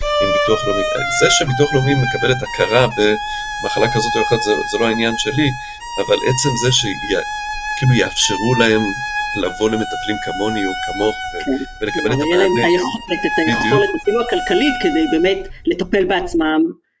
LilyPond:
\new Staff \with { instrumentName = "violin" } { \time 4/4 \tempo 4 = 124 d''4 dis''4 f''4 g''4~ | g''4 ais''4 gis''2~ | gis''1 | ais''2 gis''2~ |
gis''4 a''4 gis''4. fis''8~ | fis''1~ | fis''8 gis''8 ais''2 gis''4~ | gis''4 fis''2. | }